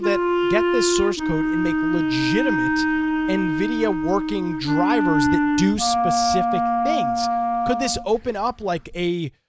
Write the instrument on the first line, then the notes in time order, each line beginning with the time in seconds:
clarinet
0.00 F4
1.16 D#4
4.63 D4
5.76 A#3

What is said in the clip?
that get this source code and make legitimate NVIDIA working drivers that do specific things. Could this open up like a